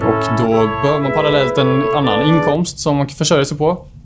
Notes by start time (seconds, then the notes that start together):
0.00 A2 C#4 E4 A4
0.49 A3 E4 A4 C#5
1.02 G#3 B4 E5
1.54 A3 C#5
1.81 A4
2.03 B3 D4 D5
2.33 G#4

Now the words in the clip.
Och då behöver man parallellt en annan inkomst som man kan försörja sig på.